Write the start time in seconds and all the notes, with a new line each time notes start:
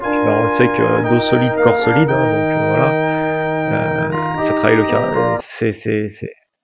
0.00 D4 F4 A#4 G#5
1.02 D#4 G5
1.55 A#3 F5
1.80 D4
2.07 D#3 D#4 G5
4.11 F4 A#5
4.34 D#4 G4 D#5
4.88 B3
5.13 A#3 F4 D5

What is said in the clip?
Puis ben, on le sait que dos solide, corps solide, hein, donc euh, voilà. Euh, ça travaille le car- euh, c'est c'est c'est